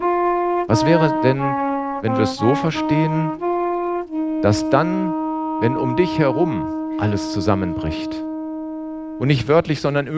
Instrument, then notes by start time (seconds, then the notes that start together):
saxophone
0.00 F4
0.67 D#4
1.35 C#4
2.04 C4
2.35 C#4
2.71 D#4
3.36 F4
4.04 D#4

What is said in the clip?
Was wäre denn, wenn wir es so verstehen, dass dann, wenn um dich herum alles zusammenbricht, und nicht wörtlich, sondern im